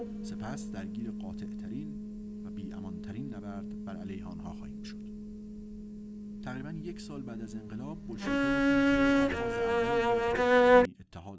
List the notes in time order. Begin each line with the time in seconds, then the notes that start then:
0.00 G#3
8.26 C#4
9.32 A#3
10.36 B3